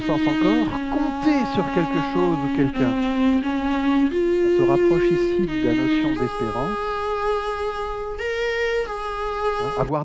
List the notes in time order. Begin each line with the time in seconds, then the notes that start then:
0.00 D#4
0.70 C#4
2.73 C4
3.42 C#4
4.11 F4
5.47 D#4
6.16 G#4
8.19 A#4
8.86 G#4